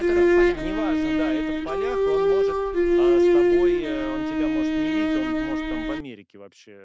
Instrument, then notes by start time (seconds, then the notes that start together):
viola
0.00 F4
0.56 D#4
1.67 G4
2.74 F4
3.82 D#4